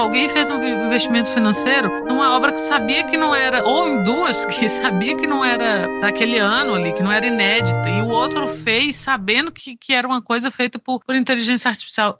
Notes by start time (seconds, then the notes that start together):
0.00 D4 F4 A#4 F5
0.49 D#4 G5
1.01 C4 C5 G#5
1.50 D4 F4 A#4
2.01 D#4 G5
2.79 D4
3.02 C4 C5
3.29 A#3
3.55 G#3 F5
4.04 A#3 D4 A#4
4.29 G#4
4.54 B3 G4 G5
5.04 C4 D#4 D#5
6.56 G#3 C5 F5
6.82 G5
6.94 G#5
7.06 A#3 A#4 G5
7.56 A#2 D4 F5
7.83 G#4
8.05 D#3 D#4 G4 D#5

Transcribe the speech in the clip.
Alguém fez um investimento financeiro numa obra que sabia que não era, ou em duas que sabia que não era daquele ano ali, que não era inédita, e o outro fez sabendo que, que era uma coisa feita por, por inteligência artificial.